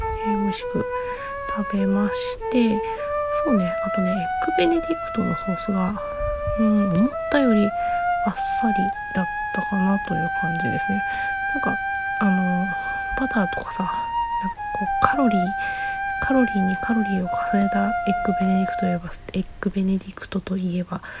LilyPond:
\new Staff \with { instrumentName = "flute" } { \time 4/4 \tempo 4 = 101 a'4 b'4 cis''4 b'4 | a'4 d''4 e''4 fis''4 | e''2 d''2 | e''4 f''4 g''4 gis''4~ |
gis''4 g''2.~ | g''2. ais''4~ | ais''8 gis''8 g''8 f''8 g''2~ | g''4 f''2. | }